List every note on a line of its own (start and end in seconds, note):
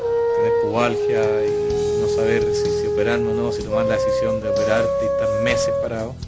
0.00 0.73 A#4
0.76 3.69 G#4
3.69 4.41 C5
4.41 5.88 C#5